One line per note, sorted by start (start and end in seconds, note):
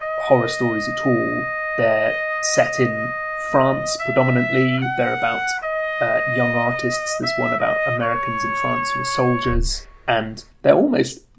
0.00 3.99 D#5
3.99 4.79 E5
4.81 5.61 F#5
5.62 7.22 D#5
7.22 7.59 E5
7.59 7.99 D#5
8.00 9.60 C#5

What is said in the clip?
horror stories at all. They're set in France predominantly. They're about uh, young artists. There's one about Americans in France who are soldiers. And they're almost,